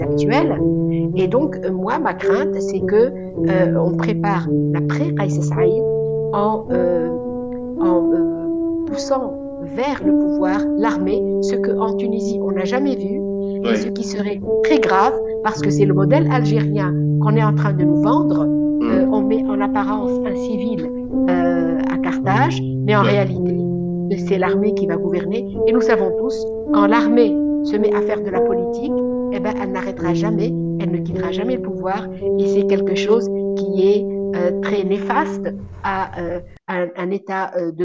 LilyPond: \new Staff \with { instrumentName = "tuba" } { \time 4/4 \tempo 4 = 54 d8 e8 fis4 g8 fis8 e4 | d4 a4 b4 e'4 | cis'4 d'4 g2~ | g4 a4 d2 |
d'4 c'4 b4 c'4 | c4 f4 g4 a4 | d'4 gis8 ais8 b4 e4 | fis4 g2. | }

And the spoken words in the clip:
actuelle. Et donc, euh, moi, ma crainte, c'est que euh, on prépare l'après Kais Saïd en, en poussant vers le pouvoir l'armée, ce qu'en Tunisie, on n'a jamais vu, et ce qui serait très grave, parce que c'est le modèle algérien qu'on est en train de nous vendre. Mm. on met en apparence un civil à Carthage, mais en réalité, c'est l'armée qui va gouverner. Et nous savons tous, quand l'armée se met à faire de la politique, eh ben, elle n'arrêtera jamais, elle ne quittera jamais le pouvoir. Et c'est quelque chose qui est euh, très néfaste à euh, un, État euh, de